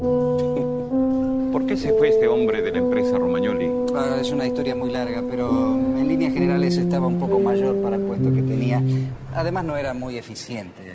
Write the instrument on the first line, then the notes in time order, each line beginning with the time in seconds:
tuba
0.00 B3
0.89 C4
1.82 A3
2.73 B3
5.48 C4
6.35 F3
7.26 G3
8.17 C3